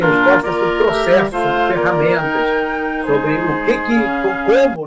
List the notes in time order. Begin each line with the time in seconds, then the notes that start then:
0.00 A#2 D4 F4 A#4
0.41 A#3 F4 A#4 D5
0.86 A3 G4 E5
1.10 G3
1.31 A3 F4 C5 F5
1.74 A#3 A#4 D5
2.16 D#3 D#4 G5
3.03 G#3 G#4 C5
3.89 C#3 C#4 F5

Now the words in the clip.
respostas sobre processo, sobre ferramentas, sobre o que que, como,